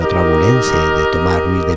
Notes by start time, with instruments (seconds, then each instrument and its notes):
0.00 bassoon D#3, clarinet G4, oboe A#4, flute D#5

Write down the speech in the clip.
otro abulense, de Tomás Ruiz de